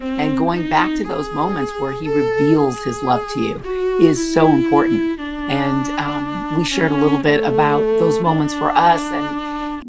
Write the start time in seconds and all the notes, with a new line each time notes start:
0.00 C4
0.54 D#4
1.04 G#4
2.05 A4
2.57 G#4
3.64 F#4
4.15 E4
5.17 D4
6.70 C#4
7.25 A3
8.25 D4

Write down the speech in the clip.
And going back to those moments where he reveals his love to you is so important. And um, we shared a little bit about those moments for us. And,